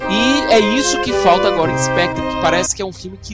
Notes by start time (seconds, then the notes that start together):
0.00 C4 D#4 G4 C5
0.54 G#3 C5
0.80 F4
1.07 G3 G4 B4 D5
1.33 F4
1.60 C3 D#4 G4 C5
2.14 C4 C5 D#5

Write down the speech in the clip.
E é isso que falta agora em Spectre, que parece que é um filme que